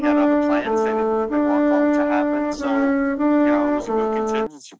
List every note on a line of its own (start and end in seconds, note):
0.00 0.64 D4
0.64 1.28 A3
1.29 2.56 D4
2.58 3.17 C#4
3.17 3.81 D4
3.86 4.47 A3